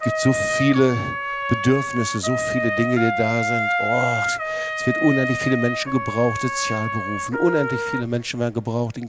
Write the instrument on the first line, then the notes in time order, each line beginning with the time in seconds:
trumpet
0.00 D#5
0.73 C#5
2.23 D#5
2.95 F5
4.38 D#5
5.85 C#5
7.32 A#4